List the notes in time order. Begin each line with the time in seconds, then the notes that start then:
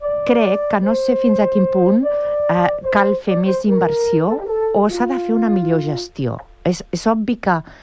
0.00 D5
0.82 C5
2.02 D5
2.83 C5
3.27 D5
3.44 C5
3.67 A#4
4.28 A4
4.39 G4
4.46 A4
4.89 F4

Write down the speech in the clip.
crec que no sé fins a quin punt eh, cal fer més inversió o s'ha de fer una millor gestió. És, és obvi que,